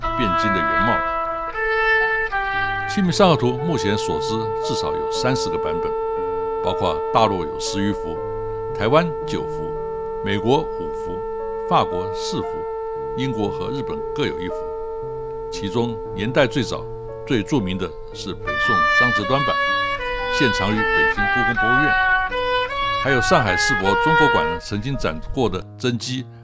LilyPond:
\new Staff \with { instrumentName = "oboe" } { \time 4/4 \tempo 4 = 78 e'2 a'4 g'4 | a'1~ | a'1~ | a'1~ |
a'1~ | a'1 | d''4 cis''4 b'4 a'8 g'8 | fis'4 b'8 cis''8 fis'8 gis'8 ais'4 | }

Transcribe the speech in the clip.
汴京的原貌了。《清明上河图》目前所知至少有三十个版本，包括大陆有十余幅，台湾九幅，美国五幅，法国四幅。英国和日本各有一幅，其中年代最早、最著名的是北宋张择端版，现藏于北京故宫博物院。还有上海世博中国馆呢曾经展过的真迹